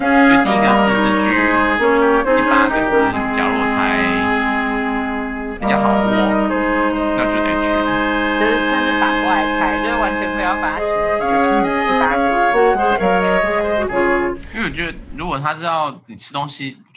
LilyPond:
<<
  \new Staff \with { instrumentName = "flute" } { \time 4/4 \tempo 4 = 134 f''4 dis''4 cis''4 c''4 | cis''4 c''4 ais'4 gis'4~ | gis'1~ | gis'8 dis''2 c''4 dis''8~ |
dis''4. gis''2~ gis''8~ | gis''1 | dis''4 f''8 fis''8 gis''4 f''4 | fis''4 f''8 dis''4. cis''4 | }
  \new Staff \with { instrumentName = "oboe" } { \time 4/4 gis'4 ais'2 gis'4~ | gis'8 g'8 gis'4 g'4 gis'4~ | gis'1~ | gis'8 ais'2 gis'4 c''8~ |
c''1~ | c''1~ | c''4 cis''4 dis''4 cis''4~ | cis''8 c''8 cis''4. c''8 gis'4 | }
  \new Staff \with { instrumentName = "clarinet" } { \time 4/4 cis'4 ais4 dis'2 | cis'4 dis'4. cis'8 c'4~ | c'1~ | c'8 ais4 dis'2~ dis'8~ |
dis'1~ | dis'1 | gis'1 | fis'8 gis'8 ais'4 gis'8. fis'16 f'4 | }
  \new Staff \with { instrumentName = "bassoon" } { \time 4/4 cis'4 g2 gis4 | ais4 c'8 cis'8 dis'8 dis8 gis4~ | gis1~ | gis8 g2 gis4.~ |
gis1~ | gis1~ | gis4 cis'4. c'8 cis'8 f'8 | ais8 gis8 fis4 gis4 cis4 | }
>>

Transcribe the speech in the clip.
所以第一个字是 G，第八个字，假如我猜比较好握，那就是 H 哎。就是就是反过来猜，就是完全没有要管他题目，只觉得嗯，第八个字是 H 这样。因为我觉得，如果他知道你吃东西